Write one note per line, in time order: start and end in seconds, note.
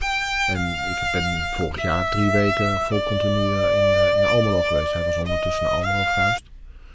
0.01 0.55 G5
0.55 1.72 F5
1.77 2.91 E5
2.91 5.24 D5
5.26 5.83 D#5
5.83 6.38 F5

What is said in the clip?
En ik ben vorig jaar drie weken vol continu in, in Almelo geweest. Hij was ondertussen naar Almelo verhuisd.